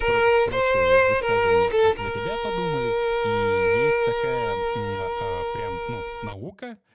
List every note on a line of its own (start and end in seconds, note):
0.00 0.49 A#4
0.51 1.21 C5
1.21 1.70 A#4
1.71 1.96 A4
1.96 6.33 A#4